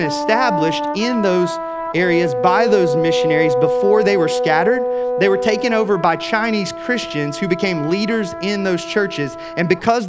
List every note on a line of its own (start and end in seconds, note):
0.00 0.97 D4
0.97 1.96 E4
1.98 5.89 B3
5.89 9.83 E4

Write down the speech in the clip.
established in those areas by those missionaries before they were scattered. They were taken over by Chinese Christians who became leaders in those churches. And because